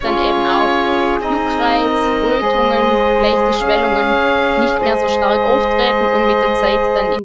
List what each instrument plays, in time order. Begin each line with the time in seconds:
0.00 cello C#4, saxophone F4, horn G#4, oboe C#5
1.19 cello C4, saxophone D#4, oboe D#5
1.81 horn A#4
2.38 cello G#3, saxophone G#4, horn C5
3.58 cello C#4, horn C#5, oboe F5
4.79 cello G#3, horn C5, oboe D#5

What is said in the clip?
dann eben auch Juckreiz, Rötungen, leichte Schwellungen nicht mehr so stark auftreten und mit der Zeit dann in